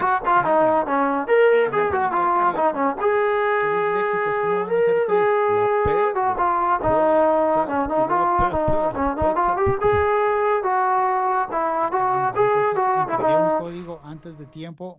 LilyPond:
\new Staff \with { instrumentName = "trombone" } { \time 4/4 \tempo 4 = 141 fis'8 f'8 dis'4 cis'4 ais'4 | gis'8 fis'8 f'4 dis'8 cis'8 gis'4~ | gis'2. ais'4 | gis'2~ gis'8 fis'8 f'4 |
dis'2 cis'8 dis'8 f'4 | dis'4 cis'8 dis'8 f'8 g'8 gis'4~ | gis'4 fis'2 e'4 | fis'4 gis'4 fis'8. e'16 dis'4 | }